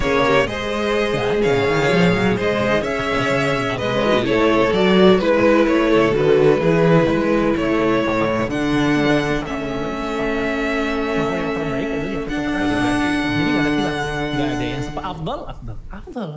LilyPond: <<
  \new Staff \with { instrumentName = "violin" } { \time 4/4 \tempo 4 = 127 cis''4 dis''2 f''4~ | f''4 dis''4 e''2 | dis''4 cis''4 d''4 b'4 | cis''4 b'2. |
cis''2 fis''2 | e''1~ | e''2 fis''2~ | fis''1 | }
  \new Staff \with { instrumentName = "violin" } { \time 4/4 gis'8 g'8 c''2 cis''4~ | cis''4 c''4 cis''2 | b'4 a'2 b'4~ | b'8 a'4. gis'4 b'4 |
a'1~ | a'1~ | a'1~ | a'1 | }
  \new Staff \with { instrumentName = "viola" } { \time 4/4 cis'4 gis'2.~ | gis'1~ | gis'8 fis'8 e'4 fis'4 e'4~ | e'4 fis'4 e'2~ |
e'2 d'2 | cis'1~ | cis'2 d'2~ | d'1 | }
  \new Staff \with { instrumentName = "cello" } { \time 4/4 ais4 gis2 cis8 dis8 | f8 fis8 gis4 cis'2 | gis4 a4 fis4 gis4 | a4 d4 e4 gis4 |
a4 a,4 d2 | a1~ | a2 d'2 | d1 | }
>>